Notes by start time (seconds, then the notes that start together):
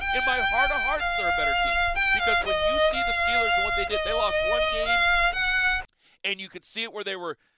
0.00 G5
0.99 F5
1.95 G5
2.19 F5
2.45 D#5
2.93 F5
3.90 D#5
4.85 F5
5.33 F#5